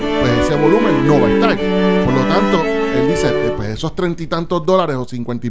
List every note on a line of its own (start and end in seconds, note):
0.00 0.27 A3
0.00 0.52 D4
0.00 0.26 A4
0.00 0.50 D5
0.26 0.53 B3
0.26 0.51 F#4
0.50 1.05 G#3
0.50 1.55 E4
0.50 0.79 E4
0.50 1.02 B4
0.79 1.03 D4
1.03 1.59 G3
1.03 1.55 C#4
1.03 1.55 A4
1.56 2.07 F#3
1.56 2.60 D4
1.56 2.08 A4
1.56 2.07 D5
2.07 2.59 G3
2.07 2.60 B4
2.07 3.07 E5
2.60 3.12 A3
2.60 3.12 C#4
2.60 3.63 A4
3.07 3.64 D3
3.07 3.59 D5
3.13 3.65 F#4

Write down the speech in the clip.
pues ese volumen no va a estar. Por lo tanto, él dice, eh, pues esos treinta y tantos dólares o cincuenta y